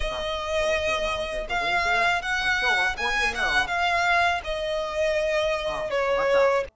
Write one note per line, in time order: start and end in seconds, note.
0.00 1.46 D#5
1.49 2.22 F5
2.22 2.96 F#5
2.97 3.34 G#5
3.34 3.67 F#5
3.67 4.41 F5
4.44 5.90 D#5
5.90 6.64 C#5